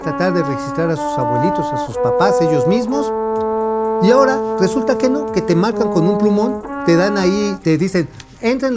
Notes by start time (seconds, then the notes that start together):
0.00 C#4
0.95 D4
1.90 B3
2.88 A3
5.68 G#3
6.65 C#4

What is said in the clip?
tratar de registrar a sus abuelitos, a sus papás, ellos mismos. Y ahora resulta que no, que te marcan con un plumón, te dan ahí, te dicen, entren